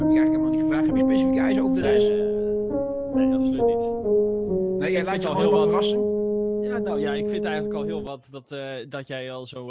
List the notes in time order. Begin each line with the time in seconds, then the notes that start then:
0.00 D#4
0.90 C4
1.82 G#3
2.69 C#4
3.13 C4
3.58 A#3
4.03 G#3
4.47 F#3
5.36 G#3